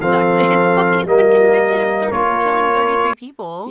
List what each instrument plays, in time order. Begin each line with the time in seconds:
0.00 tuba F3, trombone C4, horn A4, trumpet F5
1.04 tuba G3, trombone A#3, horn A#4, trumpet D#5
2.11 tuba A#3, trombone F4, trumpet C#5